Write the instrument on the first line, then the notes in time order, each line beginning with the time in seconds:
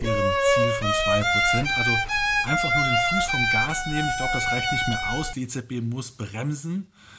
violin
0.04 C#5
0.81 D#5
1.21 F5
1.64 G5
2.08 G#5
2.46 F5
3.27 G5
3.69 F#5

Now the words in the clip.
ihrem Ziel von zwei Prozent. Also einfach nur den Fuß vom Gas nehmen. Ich glaube, das reicht nicht mehr aus. Die EZB muss bremsen.